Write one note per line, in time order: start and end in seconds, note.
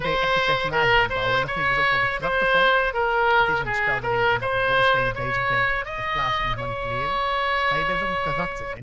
0.00 0.72 C5
0.72 1.08 A#4
1.09 1.46 C5
1.47 2.20 C#5
2.21 2.93 C5
2.93 3.65 A#4
3.65 4.01 G#4
4.02 4.39 A#4
4.41 5.14 C5
5.15 5.85 C#5
5.85 6.57 D#5
6.57 8.76 C#5